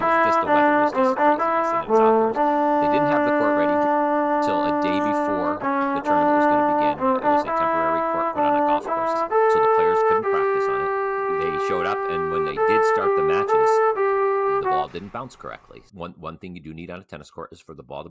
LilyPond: \new Staff \with { instrumentName = "trombone" } { \time 4/4 \tempo 4 = 129 e'4 d'4 c'8 d'8 e'4 | a4 d'2.~ | d'1 | cis'4 d'2 c'8 d'8 |
e'2 d'4 e'4 | a'2 g'2~ | g'2. a'4 | g'4 a'4 g'4. fis'8 | }